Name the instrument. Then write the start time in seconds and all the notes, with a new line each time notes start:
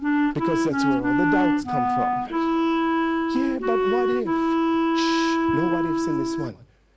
clarinet
0.00 D4
0.36 E4
0.69 C#4
1.00 D4
1.63 B3
2.29 E4
3.59 F#4
4.23 E4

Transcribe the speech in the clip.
because that's where all the doubts come from. Yeah, but what if? Shh, no what ifs in this one.